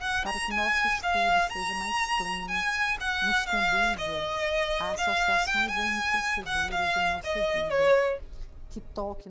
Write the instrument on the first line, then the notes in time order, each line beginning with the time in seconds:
violin
0.00 F#5
0.25 A#5
0.50 G#5
1.03 F5
1.49 A#5
2.48 G#5
3.00 F#5
3.46 F5
3.98 D#5
4.98 F5
5.46 G5
5.68 G#5
6.45 F#5
6.71 F5
7.24 D#5
7.69 C#5